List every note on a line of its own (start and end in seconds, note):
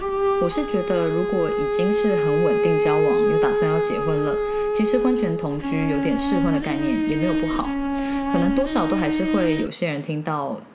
0.00 0.50 G4
0.50 5.59 G#4
5.61 6.61 C#4
6.61 7.63 D#4
7.63 8.65 C#4
8.65 9.67 D#4